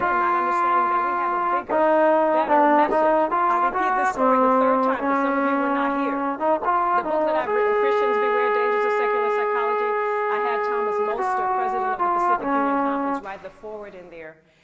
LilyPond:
\new Staff \with { instrumentName = "trombone" } { \time 4/4 \tempo 4 = 145 f'1 | dis'2 d'4 dis'4 | f'4 fis'4 c'2 | cis'2.~ cis'8 dis'8 |
f'4 dis'4 gis'2~ | gis'1~ | gis'2. fis'4~ | fis'4 f'4 cis'2 | }